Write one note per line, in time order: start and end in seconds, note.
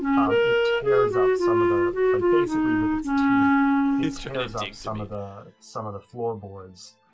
0.00 0.27 C#4
0.27 0.82 A#4
0.82 1.10 G#4
1.10 1.38 F#4
1.38 1.92 F4
1.92 2.19 F#4
2.19 2.46 F4
2.46 3.01 D#4
3.03 4.13 C#4